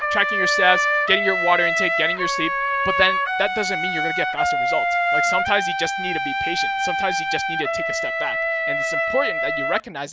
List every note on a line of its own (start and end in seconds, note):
0.00 1.07 D5
1.07 2.16 E5
2.18 3.26 C#5
3.26 4.35 F#5
4.36 5.44 F5
5.44 7.63 G5
7.64 9.80 E5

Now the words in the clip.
tracking your steps, getting your water intake, getting your sleep, but then that doesn't mean you're going to get faster results. Like sometimes you just need to be patient. Sometimes you just need to take a step back. And it's important that you recognize